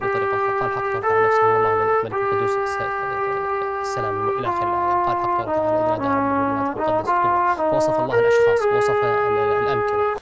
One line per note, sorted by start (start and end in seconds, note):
0.00 1.02 G4
1.02 2.07 A4
2.11 4.44 G4
4.44 5.46 F4
5.46 5.98 D#4
5.98 6.76 C#4
6.78 7.04 D#4
7.06 7.57 F4
7.57 8.09 D#4
8.11 8.60 A#4
8.60 10.16 G#4